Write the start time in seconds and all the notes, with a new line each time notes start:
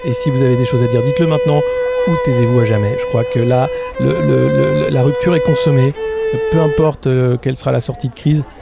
0.00 B4
3.94 C5
4.91 B4
5.95 A4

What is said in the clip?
Et si vous avez des choses à dire, dites-le maintenant ou taisez-vous à jamais. Je crois que là, la rupture est consommée. Peu importe euh, quelle sera la sortie de crise,